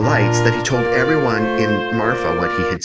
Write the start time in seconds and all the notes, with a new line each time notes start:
0.00 A#2 D4 F4 A#4
0.68 A#3 F4 A#4 D5
1.35 A3 C5
2.07 A#3 D5
2.42 A#4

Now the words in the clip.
lights that he told everyone in Marfa what he had